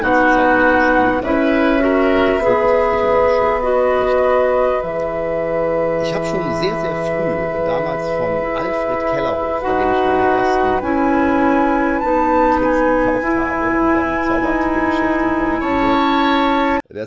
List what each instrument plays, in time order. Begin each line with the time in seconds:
0.00 bassoon B3, clarinet D#4, oboe F#4, flute F#5
1.22 bassoon C#4, clarinet E4, oboe B4, flute E5
1.79 clarinet F#4, oboe A#4
2.38 bassoon B3, clarinet G#4, oboe B4
3.61 clarinet F#4, flute D#5
4.82 bassoon E3, clarinet G#4, flute E5
8.41 bassoon E4
9.60 bassoon D#4, clarinet F#4, flute F#5
10.81 bassoon C#4, clarinet E4, flute G#5
11.98 bassoon B3, clarinet D#4, flute A5
12.62 flute G#5
13.21 bassoon E4, clarinet E4
14.41 bassoon D#4
15.60 bassoon C#4, oboe C#5, flute A5